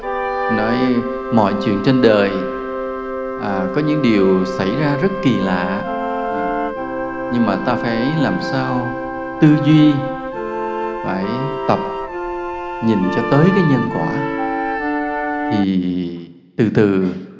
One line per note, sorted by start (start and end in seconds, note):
0.00 0.90 B3
0.00 5.83 G4
0.00 0.90 D5
0.00 0.89 G5
0.89 5.38 C4
0.89 13.00 C5
0.89 5.80 E5
5.38 5.83 G3
5.80 6.74 A3
5.80 6.28 C4
5.80 6.70 F5
6.29 6.74 D4
6.74 9.42 C3
6.74 10.32 E4
6.74 10.30 G5
9.43 10.32 C4
10.30 10.96 A3
10.30 11.19 F4
10.30 11.19 A5
10.96 11.19 F4
11.19 12.11 E4
11.19 12.08 G4
11.19 12.07 A#5
12.07 13.88 F4
12.07 13.00 F4
12.07 14.30 A5
13.00 13.90 D3
13.00 13.88 D5
13.88 14.78 C#4
13.88 14.78 E4
13.88 15.64 A4
14.36 14.79 G5
14.78 15.64 D4
14.78 15.64 F#5